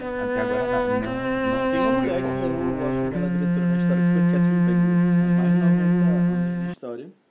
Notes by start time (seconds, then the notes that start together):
0.00 B3
1.04 C4
2.07 C3
3.14 F3